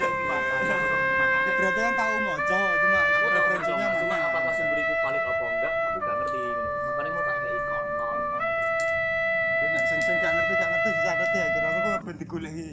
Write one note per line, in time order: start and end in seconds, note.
0.00 2.37 C5
2.37 3.57 D5
3.62 6.00 E5
6.00 8.39 D5
8.39 11.99 E5